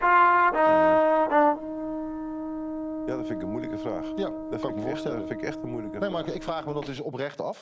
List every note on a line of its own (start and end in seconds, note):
0.01 0.53 F4
0.53 1.30 D#4
1.30 1.55 D4
1.55 6.97 D#4